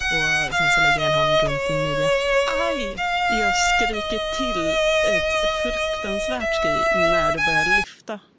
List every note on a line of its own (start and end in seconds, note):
0.00 0.49 F#5
0.51 0.98 F5
0.98 1.47 D#5
1.47 2.94 C#5
2.97 3.92 F5
3.92 6.38 D#5
6.40 7.37 E5
7.37 7.84 G#5